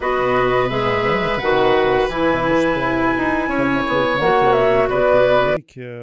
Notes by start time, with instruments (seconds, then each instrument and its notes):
0.00 bassoon B3, clarinet F#4, oboe B4, flute D#5
0.69 bassoon G#3, clarinet G#4, flute E5
1.38 bassoon D#3, clarinet F#4, flute F#5
2.08 bassoon E3, clarinet E4, flute G#5
2.79 bassoon E4
3.17 bassoon D#4
3.48 bassoon C#4, oboe C#5
3.87 bassoon B3
4.19 bassoon A#3, clarinet F#4, flute F#5
4.52 flute E5
4.88 bassoon B3, oboe B4, flute D5